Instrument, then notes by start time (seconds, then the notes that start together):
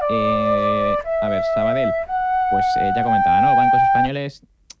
flute
0.00 D5
1.04 E5
2.06 F#5
3.06 G5